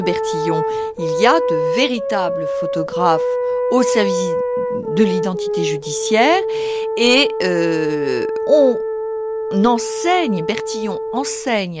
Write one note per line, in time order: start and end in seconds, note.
0.00 0.95 A4
0.97 1.94 B4
1.94 2.89 C#5
2.89 4.83 B4
4.83 5.31 A4
5.31 5.79 G#4
5.82 11.62 A4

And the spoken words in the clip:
Bertillon, il y a de véritables photographes au service de l'identité judiciaire et euh, on enseigne, Bertillon enseigne